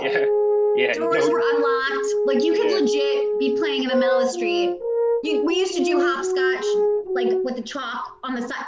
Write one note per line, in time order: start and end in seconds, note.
0.00 0.91 G#4
0.91 1.82 A#4
1.86 3.87 G#4
3.87 4.32 C5
4.32 4.77 F4
4.80 5.23 A#4
5.23 5.46 G#4
5.47 5.70 F#4
5.71 6.16 F4
6.17 6.58 F#4
6.58 7.04 G#4
7.05 7.51 F#4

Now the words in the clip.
Yeah. Yeah. Doors no. were unlocked. Like you could yeah. legit be playing in the middle of the street. You, we used to do hopscotch, like with the chalk on the side.